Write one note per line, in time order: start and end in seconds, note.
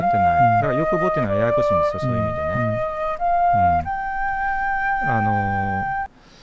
0.00 0.62 F5
0.62 1.25 D#5
1.27 1.90 D5
1.90 3.18 D#5
3.18 3.82 F5
3.84 6.06 G5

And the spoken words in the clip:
やってない、うん。だから欲望っていうのはややこしいんですよ、そういう意味でね。うん。あのー